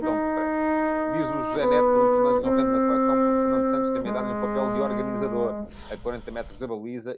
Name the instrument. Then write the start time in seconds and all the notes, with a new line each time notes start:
bassoon
0.00 D#4
1.60 B3
2.42 C4
4.04 G#3